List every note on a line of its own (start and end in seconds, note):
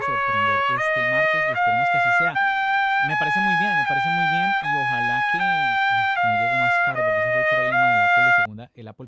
0.00 0.77 C#5
0.77 1.53 D#5
1.55 2.31 F5
2.34 3.09 G5
3.09 3.86 G#5
3.86 4.63 G5
4.63 5.39 G#5
5.39 6.16 G5
6.16 6.93 F5
6.94 7.71 D#5
7.71 8.45 F5